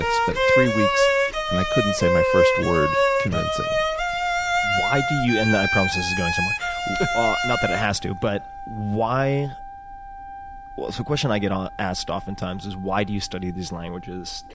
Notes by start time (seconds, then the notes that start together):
0.00 A#4
0.34 C5
0.65 C#5
1.33 D#5
1.99 C5
2.62 C#5
3.31 D#5
3.97 F5
5.27 G5
5.93 G#5
6.60 F5
7.90 G5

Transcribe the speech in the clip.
I spent three weeks and I couldn't say my first word convincingly. Why do you? And I promise this is going somewhere. Uh, not that it has to, but why? Well, so a question I get asked oftentimes is why do you study these languages